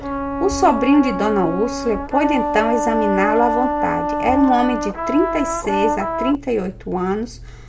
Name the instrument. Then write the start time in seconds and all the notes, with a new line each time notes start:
trombone
0.00 C#4
2.11 D4
4.93 E4
5.66 D4
5.99 E4